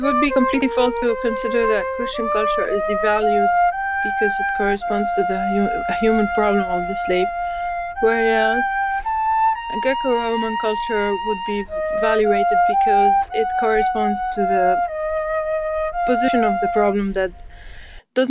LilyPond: \new Staff \with { instrumentName = "flute" } { \time 4/4 \tempo 4 = 113 d''8 c''8 ais'4 c''2 | d''4 dis''4 f''4 g''4~ | g''4 f''2.~ | f''2. g''4~ |
g''4 a''4 ais''2~ | ais''2 dis''4 f''4 | g''4 fis''2 f''4 | dis''2 f''2 | }